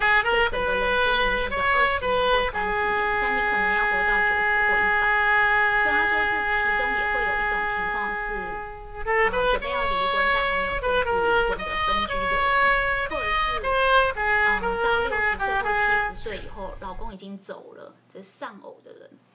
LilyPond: \new Staff \with { instrumentName = "oboe" } { \time 4/4 \tempo 4 = 119 gis'8 ais'8 b'2 cis''4 | b'4 gis'2.~ | gis'1~ | gis'1~ |
gis'2 a'8 b'8 cis''4~ | cis''4. b'8 ais'4 dis''4 | cis''2 dis''4 c''4 | gis'4 ais'4 gis'8 g'8 gis'4 | }